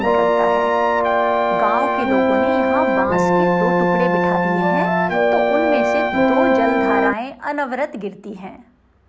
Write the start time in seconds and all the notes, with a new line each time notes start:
0.00 A#3 F4 D5 A#5
1.04 G5
2.04 C4 E4 C5
3.08 F3 F4 A5
4.61 D5
4.85 E5
5.08 A#3 D5 G5
6.12 C4 E4 C5
6.62 A#4